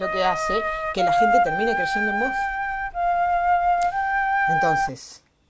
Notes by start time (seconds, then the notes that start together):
0.00 D#5
0.97 F5
1.45 G5
2.93 F5
3.90 G5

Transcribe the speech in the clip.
lo que hace que la gente termine creyendo en vos. Entonces,